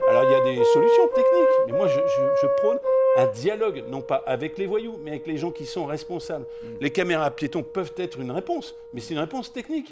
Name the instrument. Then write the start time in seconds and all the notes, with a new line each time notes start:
horn
0.00 C5
0.56 A#4
1.11 C5
1.69 C#5
2.82 C5
3.34 A#4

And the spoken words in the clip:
Alors, il y a des solutions techniques, mais moi, je prône un dialogue, non pas avec les voyous, mais avec les gens qui sont responsables. Mm. Les caméras piétons peuvent être une réponse, mais c'est une réponse technique.